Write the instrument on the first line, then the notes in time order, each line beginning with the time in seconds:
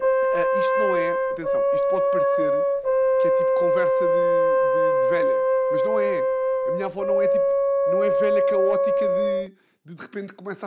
horn
0.00 C5
1.43 C#5
2.84 C5
6.98 C#5